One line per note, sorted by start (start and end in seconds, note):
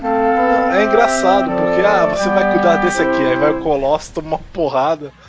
0.00 0.34 A3
0.00 1.83 C4
0.00 0.75 A4
0.00 0.73 F5
0.34 0.70 B3
0.73 1.46 C4
0.73 1.48 G4
0.73 1.46 E5
1.46 2.19 F3
1.46 2.17 A4
1.46 2.93 D5
1.85 1.99 B3
1.99 2.17 A3
2.17 2.92 G3
2.17 2.93 B3
2.17 3.63 G4
2.93 3.66 C3
2.93 3.67 E4
2.93 3.66 C5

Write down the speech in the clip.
É engraçado, porque ah, você vai cuidar desse aqui, aí vai o Colosso, toma uma porrada.